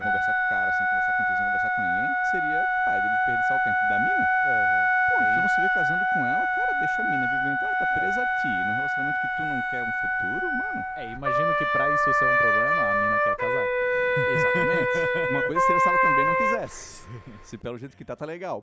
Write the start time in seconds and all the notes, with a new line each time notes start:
0.00 F#5
11.24 D5
13.38 B4
15.55 C5